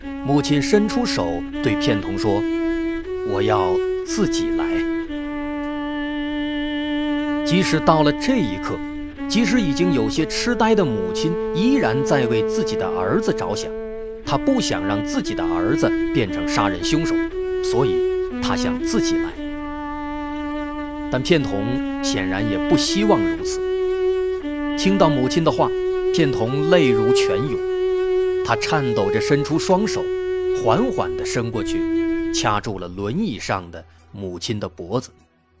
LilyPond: \new Staff \with { instrumentName = "viola" } { \time 4/4 \tempo 4 = 59 cis'4. d'8 e'4 fis'4 | e'4 d'2.~ | d'4 cis'4 a2~ | a2 d'4 e'4 |
d'8 e'8 fis'4 b8 e'8 d'4~ | d'4 cis'4 d'8 e'8 fis'4 | d'4 fis'4 g'4 fis'4 | gis'4 fis'2 e'4 | }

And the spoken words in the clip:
母亲伸出手对片桐说：“我要自己来。”即使到了这一刻，即使已经有些痴呆的母亲，依然在为自己的儿子着想。她不想让自己的儿子变成杀人凶手，所以他想自己来。但片桐。显然也不希望如此。听到母亲的话，片桐泪如泉涌，他颤抖着伸出双手，缓缓地伸过去，掐住了轮椅上的母亲的脖子。